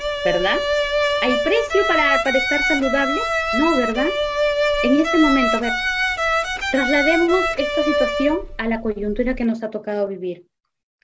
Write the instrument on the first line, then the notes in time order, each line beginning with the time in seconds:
violin
0.00 D5
1.69 E5
2.25 F#5
2.82 E5
3.95 D5
5.04 E5
5.63 F#5
6.17 E5
6.44 F#5
6.61 G5
6.74 F#5
7.28 E5
7.57 D5